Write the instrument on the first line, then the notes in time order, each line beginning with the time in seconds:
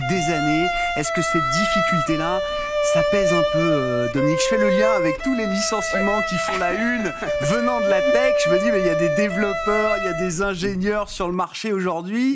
violin
0.00 F5
1.03 E5
2.07 D5
4.14 C5
5.20 E5
7.26 D5
9.29 E5